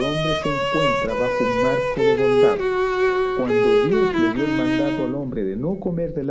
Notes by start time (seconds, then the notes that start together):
0.00 D#5
0.42 C#5
1.08 B4
1.97 A4
2.17 G#4
2.59 F#4
3.48 G#4
3.91 F#4
4.13 E4
4.35 D#4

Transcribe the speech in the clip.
hombre se encuentra bajo un marco de bondad cuando Dios le dio el mandato al hombre de no comer del